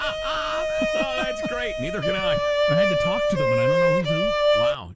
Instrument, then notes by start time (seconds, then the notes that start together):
violin
0.00 D#5
2.02 D5
3.35 C5
4.04 D5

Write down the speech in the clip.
that's great. Neither can I. I had to talk to them, and I don't know who's who. Wow.